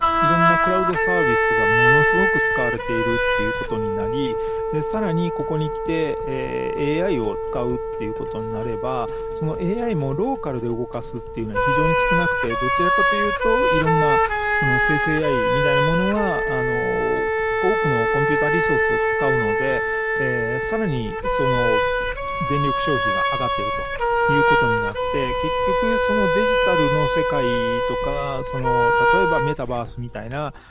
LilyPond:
\new Staff \with { instrumentName = "oboe" } { \time 4/4 \tempo 4 = 65 e'4 a'2 b'4 | a'1~ | a'1~ | a'8 b'4 cis''4 b'8 a'8 gis'8~ |
gis'8 b'4 a'2~ a'8~ | a'2. b'4 | cis''2 ais'4 b'4~ | b'2. ais'4 | }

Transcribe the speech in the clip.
いろんなクラウドサービスがものすごく使われているっていうことになり、で、さらにここに来て、えー、AI を使うっていうことになれば、その AI もローカルで動かすっていうのは非常に少なくて、どちらかというと、いろんな、その生成 AI みたいなものは、あの、多くのコンピュータリソースを使うので、えー、さらに、その、電力消費が上がっていると。いうことになって、結局そのデジタルの世界とか、その、例えばメタバースみたいな